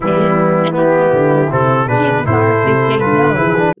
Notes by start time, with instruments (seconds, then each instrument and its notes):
0.00 tuba E3, trombone G3, horn B3, trumpet E4
0.71 trombone B3, horn E4
0.77 trumpet G4
1.12 tuba D3
1.50 tuba C3, trombone C4, trumpet A4
1.87 tuba B2, trombone D4, horn G#4, trumpet B4
2.24 tuba A2, trombone E4, horn A4, trumpet C5
2.63 tuba C3
2.99 tuba D3, trombone F4, trumpet B4
3.35 tuba E3, trombone E4, horn G#4
3.57 trombone D4